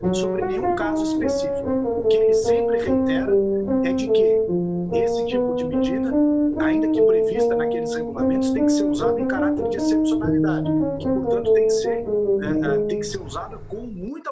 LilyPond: \new Staff \with { instrumentName = "tuba" } { \time 4/4 \tempo 4 = 147 fis4 fis'8 f'8 dis'4 cis'4 | c'8 ais8 a4 ais4 c'4 | g4 c'4 a4 f4 | ais4 b4 c'4 d'4 |
dis'4 a4 ais2 | c'4 d'4 ais8 c'8 d'8 ais8 | dis'4 dis4 dis'8 cis'8 c'8 ais8 | a4 ais8 gis8 g8 dis8 gis4 | }